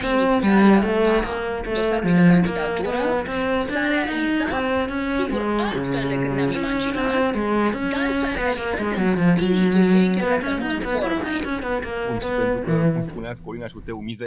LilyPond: \new Staff \with { instrumentName = "cello" } { \time 4/4 \tempo 4 = 147 c'4 g4 a4 ais4 | a4 f4 ais4 b4 | c'4 d'4 dis'4 c'4 | cis'4 gis4 cis2 |
cis'4 c'4 gis4 cis'4~ | cis'8 b8 ais8 gis8 fis8 f8 fis4~ | fis4 b8 cis'8 dis'8 b8 e'8 dis'8 | cis'8 b8 ais4 b4 e4 | }